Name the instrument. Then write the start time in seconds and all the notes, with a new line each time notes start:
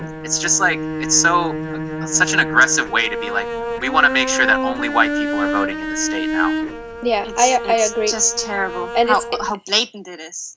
cello
0.00 D#3
2.86 A#3
3.81 C4
4.76 D4
5.69 D#4
6.68 A#3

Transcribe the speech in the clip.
it's just like it's so uh, such an aggressive way to be like we want to make sure that only white people are voting in the state now yeah It's, i i it's agree Just terrible. And how, it's- how blatant it is.